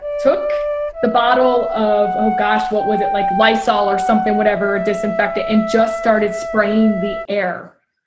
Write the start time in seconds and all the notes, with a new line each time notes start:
0.00 D5
0.92 E5
1.80 F#5
2.72 G5
3.63 F#5
4.52 E5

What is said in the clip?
took the bottle of oh gosh what was it like lysol or something whatever disinfectant and just started spraying the air.